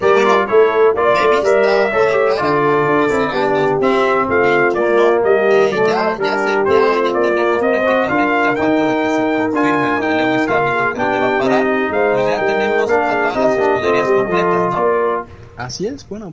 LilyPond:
<<
  \new Staff \with { instrumentName = "trumpet" } { \time 4/4 \tempo 4 = 126 d''4 cis''4 d''4 e''4~ | e''4 d''2. | e''4 f''4 d''4 dis''4 | d''8 c''8 ais'4 c''4 d''4 |
dis''4 f''4 g''2 | gis''4 g''4 f''4 g''4 | dis''4 f''8 g''16 gis''16 g''4 f''4 | dis''2. d''4 | }
  \new Staff \with { instrumentName = "horn" } { \time 4/4 ais'4 a'4 d''2 | cis''4 a'2 g'4~ | g'4 f'2 g'4 | a'4 g'4. f'4. |
c''4 ais'2.~ | ais'2~ ais'8 gis'8 g'4~ | g'4 c''4 ais'4. gis'8 | g'4 f'8 g'8 a'4 ais'4 | }
  \new Staff \with { instrumentName = "trombone" } { \time 4/4 g'8 f'8 e'4 f'4 ais'4 | a'8 g'8 f'4. e'8 d'4 | c'2 ais2 | a4 d'4 c'4. ais8~ |
ais8 fis'8 f'4 dis'2 | f'4 dis'4 f'4 d'4 | dis'2. d'4 | dis'8 d'8 c'4 f'2 | }
  \new Staff \with { instrumentName = "tuba" } { \time 4/4 g4 a4 ais8 a8 g4 | a4 d4 d'8 c'8 b4 | c'4 a4 ais4 g4 | fis4 g4 a4 ais4 |
c'4 d'4 dis'2 | d'4 dis'4 ais4 b4 | c'4 gis4 g8 gis8 ais4 | c'8 ais8 a8 g8 f4 ais4 | }
>>